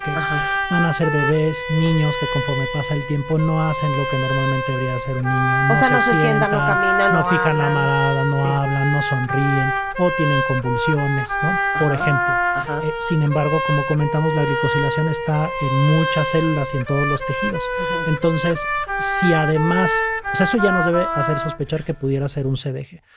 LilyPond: \new Staff \with { instrumentName = "oboe" } { \time 4/4 \tempo 4 = 89 g'4. a'8 b'2~ | b'4 c''2~ c''8. g'16~ | g'4.~ g'16 f'4 ais'4~ ais'16~ | ais'8. gis'4 g'4 c''4 ais'16~ |
ais'16 gis'8 g'4 f'4 ais'4 c''16~ | c''8. ais'2 c''4~ c''16~ | c''4 d''8 c''8 b'4 c''8 d''8 | g'4 a'4 g'8 f'8 e'4 | }